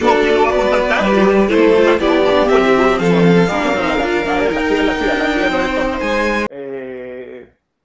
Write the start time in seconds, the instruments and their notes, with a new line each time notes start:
0.00 cello D4, viola F#4, violin A4 D5
0.49 cello B3, violin B4
0.99 cello G3, viola G4
1.49 cello A3, viola E4, violin A4 C5
1.76 viola F4
1.99 cello B3, viola E4, violin G4 D5
2.30 viola D4
2.47 viola C4, cello C4, violin E5
2.98 cello F3, violin A4 F5
3.49 cello A#3, viola D4, violin A#4
3.75 cello C4, viola D#4
4.00 cello D4, viola F4
4.24 cello A#3, viola D4
4.49 viola D#4, cello D#4, violin G5
4.99 cello D4
5.48 cello C4, violin C5
5.99 cello G#3, violin G#5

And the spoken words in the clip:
hijo, ¿quién lo va a contactar? El hijo no tiene, no, está, no, no estuvo en ninguno de esos acontecimientos. no, no, la- a ver, la silla es la silla, la silla no es tonta. Eh,